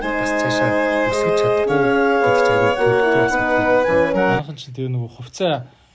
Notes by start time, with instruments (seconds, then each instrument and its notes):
0.00 bassoon G#3, horn D#4, violin C5, clarinet G#5
1.10 horn G#4, clarinet D#5
1.64 bassoon C#4, violin C#5, clarinet F5
2.20 bassoon B3
2.75 bassoon A#3, horn F#4, clarinet F#5
3.02 horn E4
3.29 bassoon B3, horn D#4, violin B4
3.83 bassoon E3, horn C#4, clarinet G#5
4.13 bassoon F#3, violin A#4, clarinet F#5